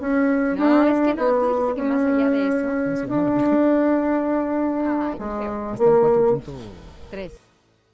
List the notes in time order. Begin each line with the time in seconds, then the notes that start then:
0.00 C#4
0.57 D4
1.17 B3
1.75 C#4
3.08 D4
5.18 G#3
5.78 A#3